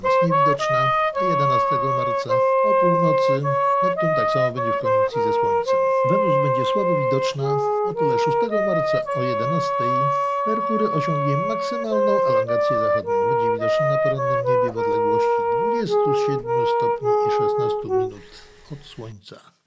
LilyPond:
\new Staff \with { instrumentName = "saxophone" } { \time 4/4 \tempo 4 = 106 c''8 cis''8 dis''4 cis''2 | c''2 cis''4 dis''4 | cis''8 c''8 ais'4 c''2~ | c''4 gis'4 ais'4 dis''4 |
cis''1~ | cis''4 c''4 d''4 ais'4 | dis''4 cis''8 b'8 ais'2 | gis'4 ais'4 gis'4. fis'8 | }